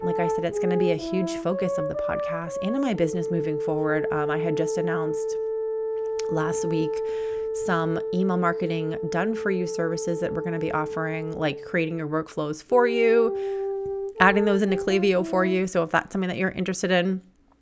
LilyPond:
\new Staff \with { instrumentName = "horn" } { \time 4/4 \tempo 4 = 123 a'4 gis'4 e'4 cis''4 | d''4 cis''4 a'2~ | a'1~ | a'1~ |
a'1~ | a'1~ | a'2 g'2~ | g'4 a'4 g'8 f'8 e'4 | }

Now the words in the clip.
Like I said, it's going to be a huge focus of the podcast and in my business moving forward. Um, I had just announced last week some email marketing done for you services that we're going to be offering, like creating your workflows for you, adding those into Klaviyo for you. So if that's something that you're interested in,